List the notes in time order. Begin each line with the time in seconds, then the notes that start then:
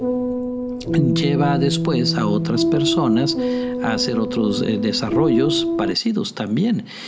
0.00 B3
0.86 E3
2.54 E4
3.35 B3
5.10 E4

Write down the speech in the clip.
lleva después a otras personas a hacer otros eh, desarrollos parecidos también.